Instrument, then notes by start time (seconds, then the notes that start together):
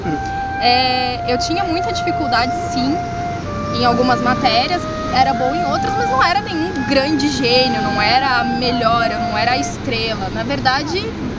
flute
0.00 G5
1.13 F5
3.44 D5
4.59 D#5
5.18 F5
5.73 G5
6.32 G#5
7.48 G5
8.61 F5